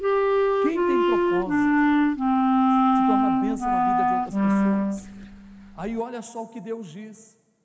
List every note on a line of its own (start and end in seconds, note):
0.00 0.71 G4
0.73 1.44 F4
1.45 2.16 D4
2.16 3.56 C4
3.56 4.27 B3
4.28 4.99 G3